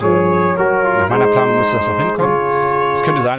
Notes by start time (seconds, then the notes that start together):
0.00 F3 G#4 C#5
0.57 F#3 F#4 A#4
0.84 F4
1.09 G#3 D#4 G#4 C5
2.17 C#3 F4 C#5